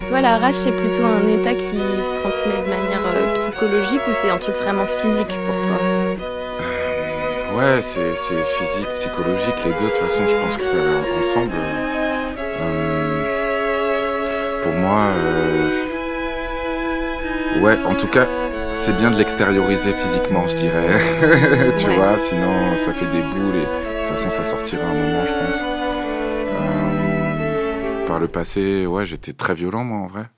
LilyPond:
<<
  \new Staff \with { instrumentName = "violin" } { \time 4/4 \tempo 4 = 68 cis''2 dis''4 e''4 | fis''8 e''8 dis''4 cis''4 dis''4~ | dis''4 cis''4 dis''4 f''4 | fis''8 ais''8 gis''4 e''2~ |
e''4 fis''4 gis''2~ | gis''4 fis''2 gis''4~ | gis''2. e''4 | fis''2 e''2 | }
  \new Staff \with { instrumentName = "violin" } { \time 4/4 ais'2 b'2 | cis''4 b'4 ais'4 b'4~ | b'4 cis''4 b'2 | cis''4 dis''4 cis''2~ |
cis''4 b'2. | cis''2 b'2~ | b'2 cis''2 | a'4 b'2 a'8 g'8 | }
  \new Staff \with { instrumentName = "viola" } { \time 4/4 fis'2. gis'4 | fis'1~ | fis'2. gis'4 | fis'8 f'8 dis'4 gis'2~ |
gis'4 fis'4 e'2~ | e'2 dis'4 e'4~ | e'1 | d'2. cis'4 | }
  \new Staff \with { instrumentName = "cello" } { \time 4/4 fis2 b8 ais8 gis4 | ais4 b4 fis4 b4~ | b4 ais4 b4 ais8 gis8 | ais4 c'4 cis'2~ |
cis'4 dis'4 e'4. dis'8 | cis'8 b8 a4 b4 e4~ | e4 e'8 dis'8 cis'8 b8 a4 | d'8 cis'8 b8 a8 g4 a4 | }
>>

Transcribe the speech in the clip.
Toi, la rage, c'est plutôt un état qui se transmet de manière euh, psychologique ou c'est un truc vraiment physique pour toi? Hum, Ouais, c'est physique, psychologique, les deux. De toute façon, je pense que ça va ensemble. Hum, pour moi, euh, ouais, en tout cas, c'est bien de l'extérioriser physiquement, je dirais. tu Ouais. vois, sinon ça fait des boules et de toute façon, ça sortira un moment, je pense. Hum, par le passé, ouais, j'étais très violent, moi, en vrai.